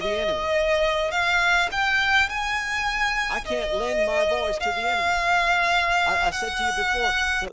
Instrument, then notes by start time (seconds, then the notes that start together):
violin
0.00 D#5
1.11 F5
1.71 G5
2.29 G#5
3.45 D#5
4.59 F5
6.31 F#5